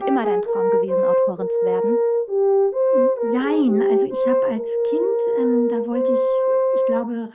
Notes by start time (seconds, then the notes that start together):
0.00 G4
0.22 G#4
0.45 A#4
0.88 C5
1.37 A#4
2.28 G4
2.72 C5
3.17 A#4
3.40 G#4
3.67 G4
4.10 C5
4.55 A#4
5.91 C5